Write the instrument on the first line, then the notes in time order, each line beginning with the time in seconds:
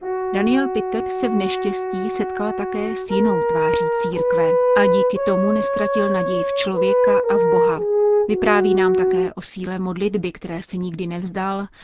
horn
0.01 F#4
3.09 A#4
4.14 B4
5.14 C#5
6.73 B4
7.23 A#4
7.75 G#4
8.28 F#4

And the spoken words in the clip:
Daniel Pitek se v neštěstí setkal také s jinou tváří církve a díky tomu nestratil naději v člověka a v Boha. Vypráví nám také o síle modlitby, které se nikdy nevzdal